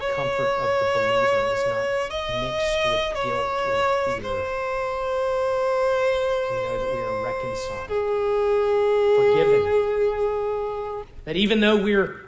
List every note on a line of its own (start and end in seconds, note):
0.00 2.10 C#5
2.10 3.14 D#5
3.14 4.20 C#5
4.22 7.88 C5
7.88 11.03 G#4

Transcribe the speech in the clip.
comfort of the believer is not mixed with guilt or fear. We know that we are reconciled, forgiven. That even though we're